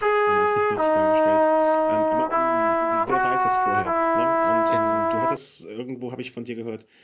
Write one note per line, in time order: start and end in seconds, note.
0.01 0.77 G#4
0.77 2.30 D#4
2.30 3.07 E4
3.09 3.85 F#4
3.85 5.37 E4